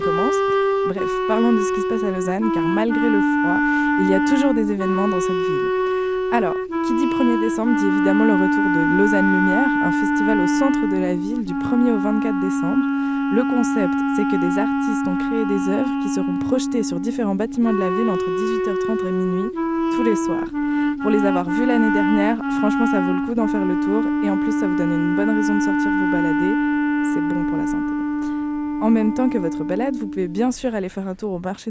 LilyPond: \new Staff \with { instrumentName = "clarinet" } { \time 4/4 \tempo 4 = 63 g'4 fis'4. e'8 d'4~ | d'4 fis'2 e'4 | d'1 | cis'1~ |
cis'2~ cis'8 fis'4.~ | fis'8 e'4 d'8 cis'8 d'4 cis'8~ | cis'8 d'2.~ d'8~ | d'1 | }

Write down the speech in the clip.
commencent. Bref, parlons de ce qui se passe à Lausanne, car malgré le froid, il y a toujours des événements dans cette ville. Alors, qui dit 1er décembre dit évidemment le retour de Lausanne Lumière, un festival au centre de la ville du 1er au 24 décembre. Le concept, c'est que des artistes ont créé des œuvres qui seront projetées sur différents bâtiments de la ville entre 18h30 et minuit tous les soirs. Pour les avoir vus l'année dernière, franchement, ça vaut le coup d'en faire le tour et en plus, ça vous donne une bonne raison de sortir vous balader. C'est bon pour la santé. En même temps que votre balade, vous pouvez bien sûr aller faire un tour au marché